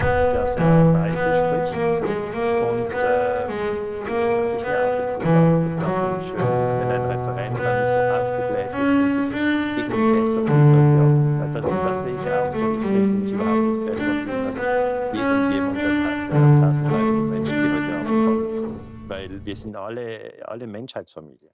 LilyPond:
\new Staff \with { instrumentName = "double bass" } { \time 4/4 \tempo 4 = 103 b4 e4 b4 ais8 gis8 | ais4 b4 gis4 ais4 | b4 e4 fis4 b,4~ | b,4 b2 cis'4 |
d'4 a4 d2 | fis4 b8 a8 g4 a4 | d'8 c'8 b4 cis'4 d'4 | d4 a4 d'4 a4 | }